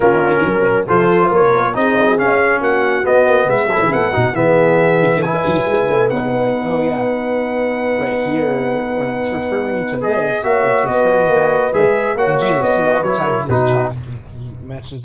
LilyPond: <<
  \new Staff \with { instrumentName = "trumpet" } { \time 4/4 \tempo 4 = 138 ais'2 c''4 cis''4 | dis''4 f''4 fis''4 dis''4 | e''4 fis''4 e''2 | gis''2 fis''2~ |
fis''1~ | fis''2. dis''4 | e''4 dis''2 e''4 | fis''8 e''8 dis''4 cis''4 b'4 | }
  \new Staff \with { instrumentName = "horn" } { \time 4/4 f'4 ais'4 a'4 ais'4 | gis'2 fis'2 | b'8 a'16 gis'16 a'8 fis'8 gis'2 | b'1~ |
b'1~ | b'1 | cis''4 b'2. | cis''4. b'4 ais'8 fis'4 | }
  \new Staff \with { instrumentName = "trombone" } { \time 4/4 cis'2 f'2 | dis'4 cis'2 b4~ | b8 e'4 dis'8 b2 | e'2 dis'2~ |
dis'1~ | dis'2. gis'4 | fis'2. gis'4 | fis'2 e'4 dis'4 | }
  \new Staff \with { instrumentName = "tuba" } { \time 4/4 ais4 fis4 f4 ais4 | c'4 cis'4 ais4 b8 ais8 | gis8 fis16 e16 b8 b,8 e2~ | e8 fis8 gis8 a8 b2~ |
b1~ | b1 | ais4 b4 ais4 gis4 | ais4 b4 fis4 b,4 | }
>>